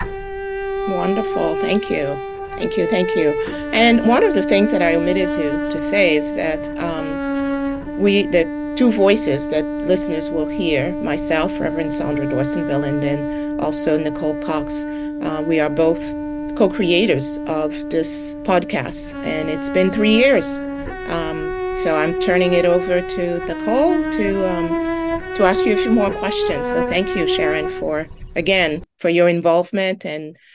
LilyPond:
\new Staff \with { instrumentName = "cello" } { \time 4/4 \tempo 4 = 69 g'2. a'4 | d'1 | cis'4 d'2.~ | d'1~ |
d'1~ | d'2 cis'2 | fis'2. dis'4 | e'4 fis'4 gis'8 b8 fis'4 | }